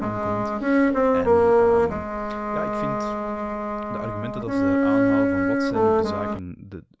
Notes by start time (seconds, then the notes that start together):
0.00 G#3
0.60 C#4
0.93 C4
1.24 A#3
1.89 G#3
4.45 C#4
5.73 A3
6.03 G#3